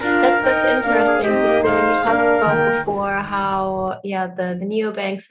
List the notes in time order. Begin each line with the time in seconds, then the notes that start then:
0.00 D4 F4 A#4 F5
0.40 D#4 G5
0.83 A#3 D4 F5
1.07 G#4
1.22 C4 D#4 G4 D#5
1.45 A#3
1.63 G#3 C5 F5
2.07 A#3 D4 A#4
2.46 D#3 A#3 G5